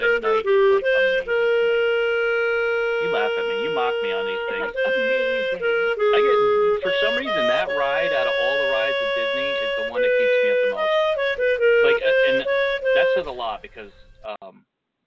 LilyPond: \new Staff \with { instrumentName = "clarinet" } { \time 4/4 \tempo 4 = 145 ais'8 a'8 g'4 c''4 ais'4~ | ais'1~ | ais'2.~ ais'8 c''8~ | c''4. ais'4 gis'4.~ |
gis'8 cis''4 dis''4 cis''4.~ | cis''1 | b'2 dis''4 cis''8 b'8 | ais'4 c''4 cis''4 c''4 | }